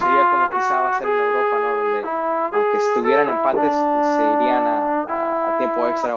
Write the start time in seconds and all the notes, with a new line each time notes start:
0.00 F4
0.51 F#4
1.03 G#4
2.03 E4
2.52 G#4
3.03 A4
3.28 E4
3.55 D4
5.08 E4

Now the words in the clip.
sería como quizá va a ser en Europa, ¿no? Donde aunque estuvieran empates, se irían a, a, a tiempo extra